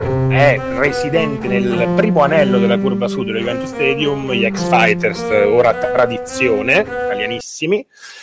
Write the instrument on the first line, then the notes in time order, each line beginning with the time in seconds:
double bass
0.04 C3
0.56 C4
0.87 B3
1.14 A3
1.44 G3
1.74 F3
2.29 G3
3.45 C4
3.72 A#3
4.00 G#3
4.27 G3
4.57 F3
5.15 A#3
5.71 B3
6.28 C4
6.87 B3